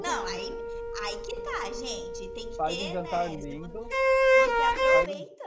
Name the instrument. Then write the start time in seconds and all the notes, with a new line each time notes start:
violin
0.00 A#4
3.91 C5
4.47 A#4
4.77 C5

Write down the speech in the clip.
Não, aí, aí que tá, gente. Tem que faz ter. Um jantar né? lindo. Você aproveita.